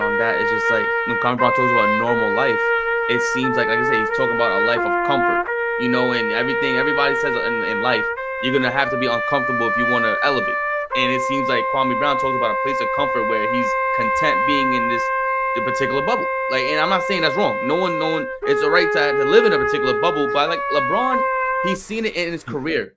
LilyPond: \new Staff \with { instrumentName = "trumpet" } { \time 4/4 \tempo 4 = 88 ais'2 c''4 ais'4~ | ais'4 a'4 ais'4 f'4 | ais'1 | c''4 d''2. |
c''1~ | c''1~ | c''2. gis'4~ | gis'2 cis''4 c''4 | }